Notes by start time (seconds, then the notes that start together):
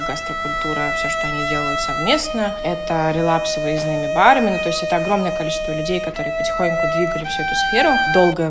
0.00 E5
2.23 D#5
6.15 E5
7.23 G5